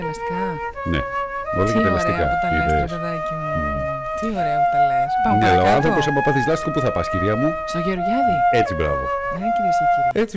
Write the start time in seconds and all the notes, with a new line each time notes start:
0.00 A#4
0.74 C#5
1.45 D#5
2.14 F5
2.87 D#5
4.34 F5
5.06 F#5
5.78 G#5
6.49 D#5
7.96 F5
8.65 C#5
9.39 F5